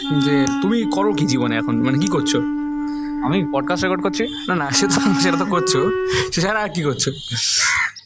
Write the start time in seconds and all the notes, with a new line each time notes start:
0.00 C#4
0.76 D4
4.70 C#4
5.51 F#4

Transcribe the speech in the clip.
যে তুমি করো কি জীবনে এখন? মানে কি করছ? আমি পডকাস্ট রেকর্ড করছি? না না সে তো সেটা তো করছ। সে ছাড়া আর কি করছ?